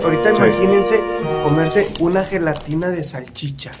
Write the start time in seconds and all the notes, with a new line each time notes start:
0.00 A#3 F4 A#4 D5
1.22 D#3 F#4 D#5